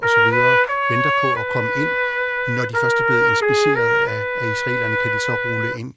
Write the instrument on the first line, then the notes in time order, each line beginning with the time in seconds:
trumpet
0.02 A#4
0.31 B4
0.68 C#5
1.35 B4
2.73 A#4
3.41 G#4
3.75 A#4
4.07 B4